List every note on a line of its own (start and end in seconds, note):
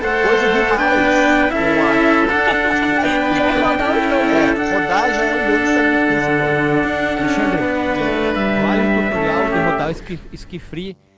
0.00 0.74 A3
0.00 0.76 A4
0.00 0.77 C5
0.00 0.78 F#5
0.74 1.50 B3
0.74 1.48 D4
0.74 1.53 B4
0.74 1.51 G5
1.48 2.28 C#4
1.48 2.24 E4
1.48 3.01 A4
1.48 2.27 E5
2.28 3.82 D4
2.28 3.02 D4
2.28 3.04 F#5
3.01 3.78 B3
3.01 3.77 B4
3.01 4.56 G5
3.78 4.56 C#4
3.78 4.55 E4
3.78 7.58 A4
4.55 9.10 D4
4.55 6.08 D4
4.55 8.34 F#5
6.09 6.83 D3
6.83 7.19 D4
7.19 7.57 C#4
7.60 7.98 B3
7.60 9.12 B4
7.99 8.35 A3
8.34 9.11 G3
8.34 9.86 E5
9.11 9.88 A3
9.11 9.87 C#4
9.11 9.50 A4
9.50 9.88 G4